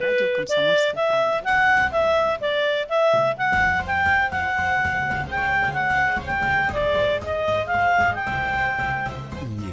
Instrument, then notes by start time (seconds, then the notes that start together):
clarinet
0.00 B4
0.48 D5
0.95 E5
1.44 F#5
1.91 E5
2.40 D5
2.88 E5
3.37 F#5
3.85 G5
4.30 F#5
5.30 G5
5.73 F#5
6.26 G5
6.72 D5
7.23 D#5
7.66 F5
8.14 G5